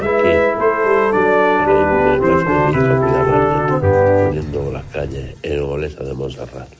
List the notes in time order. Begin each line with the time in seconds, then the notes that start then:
0.00 G#3 E4 B4 E5
0.54 A3 A4 C5
0.84 G3
1.11 F#3 D4 D5
1.64 G3 G4 B4
1.91 B3
2.18 E3 C4 C5
2.45 D3 D4 F#4
2.72 C3 E4 G4 B4
3.01 A4
3.28 D3 D4
3.55 F#4
3.68 C4
3.79 G2 B3 D4 G4